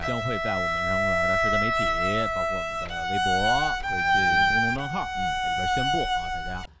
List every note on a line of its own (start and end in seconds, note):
0.02 2.88 E5
2.89 3.83 F#5
3.83 4.78 G5
4.78 6.65 F#5